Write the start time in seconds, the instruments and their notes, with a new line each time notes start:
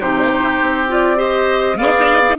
0.00 bassoon C3, clarinet D#4, oboe G4, flute C5
0.61 bassoon C4
0.88 clarinet F4, flute D5
1.16 clarinet G4, oboe C5, flute D#5
1.77 bassoon B3, clarinet G#4, oboe D5, flute F5